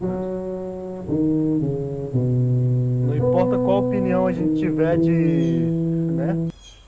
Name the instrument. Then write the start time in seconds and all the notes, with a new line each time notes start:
tuba
0.00 F#3
1.08 D#3
1.60 C#3
2.12 B2
3.19 B3
4.35 D#3
4.92 E3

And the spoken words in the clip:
Né? Não importa qual opinião a gente tiver de, né,